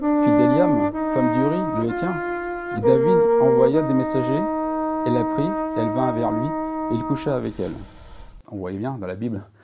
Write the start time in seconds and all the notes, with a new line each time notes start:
0.00 D4
0.92 D#4
1.88 F4
2.82 A#3
3.71 D#4